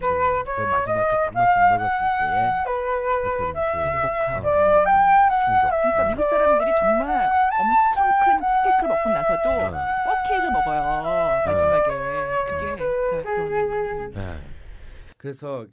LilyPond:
\new Staff \with { instrumentName = "flute" } { \time 4/4 \tempo 4 = 136 b'4 cis''4 dis''4 f''4 | fis''2 b'2 | e''2 d''4 g''4 | fis''4 e''4 d''4 e''4 |
fis''4 a''4 g''4 fis''4 | e''2 fis''2~ | fis''4 e''4 d''4 cis''4~ | cis''4 b'4 gis'2 | }